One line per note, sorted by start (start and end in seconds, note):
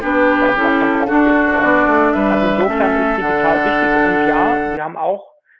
0.00 0.55 B3
0.00 0.54 D4
0.00 1.06 G4
0.00 0.56 B4
0.55 1.08 C#4
0.55 1.06 E4
0.55 1.62 A4
1.06 2.65 D4
1.06 1.62 D4
1.06 2.13 F#4
1.62 1.86 B3
1.62 2.12 D5
1.86 2.12 A3
2.12 2.67 G3
2.12 2.66 B4
2.12 3.19 E5
2.65 3.20 A3
2.65 3.18 C#4
2.65 4.77 A4
3.19 4.77 D3
3.19 4.77 D4
3.19 4.77 F#5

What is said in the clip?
ähm, was dann drauf geht. Ähm, also insofern ist digital wichtig und ja, wir haben auch